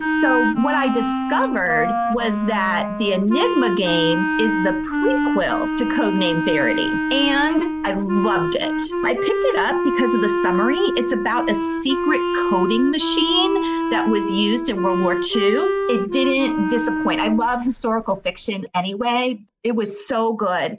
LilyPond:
\new Staff \with { instrumentName = "clarinet" } { \time 4/4 \tempo 4 = 110 dis'4 c'2 ais4 | gis2 f'4 dis'4~ | dis'4 d'4 dis'2~ | dis'2~ dis'8. f'4 dis'16~ |
dis'16 f'8 g'4 f'2~ f'16~ | f'8. e'4 f'2 e'16~ | e'2. f'4 | g'4. f'8 dis'2 | }